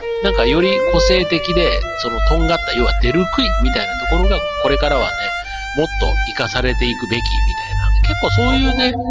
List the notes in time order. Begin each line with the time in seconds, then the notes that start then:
0.00 A#4
0.60 C5
1.19 D5
1.81 E5
2.39 F5
3.04 E5
3.64 F5
4.23 D5
4.83 F5
5.44 G5
6.67 A5
8.02 F5
8.60 G5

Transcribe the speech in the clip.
なんかより個性的で、そのとんがった、要は出る杭みたいなところが、これからはね、もっと活かされていくべきみたいな。結構そういうね、